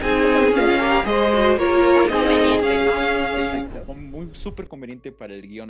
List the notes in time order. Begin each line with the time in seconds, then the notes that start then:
0.00 C4 D#4 G#4 G#5
0.51 C#4 F4 F5
0.79 G4 A#4
1.04 G#3 G#4 C5 D#5
1.33 F#4
1.56 A#3 F4 A#4 C#5
2.08 C4 D#4 G#4 D#5
2.61 C#4 F5